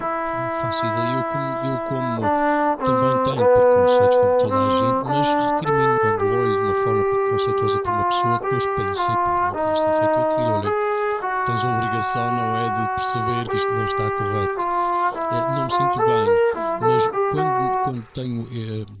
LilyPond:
\new Staff \with { instrumentName = "trombone" } { \time 4/4 \tempo 4 = 107 e'1 | d'4 c'4 b2 | c'4 d'4 a'4 g'4~ | g'2 f'4 g'4 |
f'4 dis'2 gis'4 | fis'1 | g'2 f'4 e'4 | f'8 a'8 ais'8 e'8 a'8 g'8 fis'4 | }